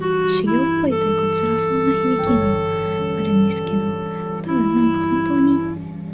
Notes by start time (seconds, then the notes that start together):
0.00 F#4
0.44 E4
0.88 A4
4.45 E4